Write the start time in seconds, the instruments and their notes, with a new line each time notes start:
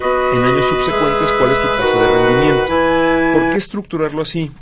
0.00 bassoon B3, clarinet F#4, oboe B4, flute D#5
0.88 bassoon G#3, clarinet G#4, flute E5
1.78 bassoon D#3, clarinet F#4, flute F#5
2.67 bassoon E3, clarinet E4, flute G#5